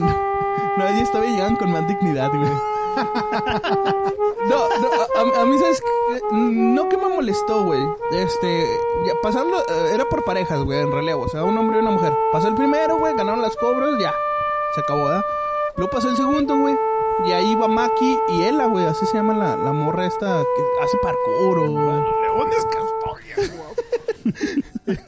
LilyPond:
\new Staff \with { instrumentName = "saxophone" } { \time 4/4 \tempo 4 = 83 g'2. gis'4~ | gis'4 g'8. gis'16 ais'4 c''4 | ais'8 gis'8 fis'4 gis'4 ais'4~ | ais'2~ ais'8. b'4 a'16~ |
a'2~ a'8. d''4~ d''16~ | d''4.~ d''16 cis''4 a'4~ a'16~ | a'1 | b'2 a'2 | }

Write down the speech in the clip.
No, estaba y llegan con más dignidad, güey. No, no, a, mí, ¿sabes? No que me molestó, güey. Este, ya, pasarlo, eh, era por parejas, güey, en relevo. O sea, un hombre y una mujer. Pasó el primero, güey, ganaron las cobras, ya. Se acabó, ¿verdad? Luego pasó el segundo, güey. Y ahí va Maki y Ella, güey. Así se llama la, la morra esta que hace parkour o... leones castores, güey.